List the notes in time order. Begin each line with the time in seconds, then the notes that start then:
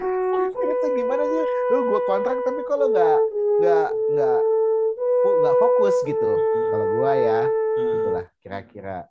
0.00 F#4
0.54 B4
2.76 A4
3.31 G#4
3.87 A4
4.97 B4
6.04 A4